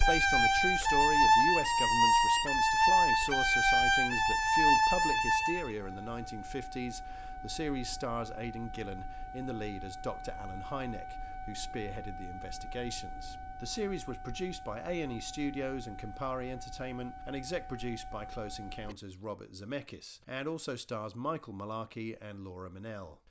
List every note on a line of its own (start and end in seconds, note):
0.00 0.81 G5
0.84 1.64 A5
1.64 2.46 A#5
2.47 3.29 A5
3.30 4.09 G5
4.09 5.73 A5
5.73 18.88 F#5